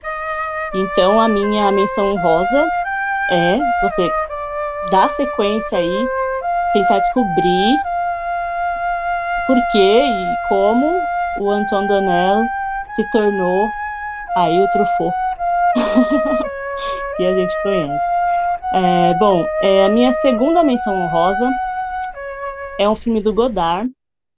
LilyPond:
\new Staff \with { instrumentName = "flute" } { \time 4/4 \tempo 4 = 84 dis''4 d''4 c''4 f''4 | g''4 f''8 dis''8 d''2 | c''4 f''4 g''4 f''4~ | f''1 |
g''2 gis''2 | f''4 fis''8 f''8 dis''4 cis''4 | dis''4 f''4 fis''4 dis''4~ | dis''8 e''8 fis''2 cis''4 | }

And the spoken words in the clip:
Então, a minha menção honrosa é você dar sequência aí, tentar descobrir por que e como o Antoine Donnell se tornou aí o Truffaut, que a gente conhece. É, bom, é, a minha segunda menção honrosa é um filme do Godard,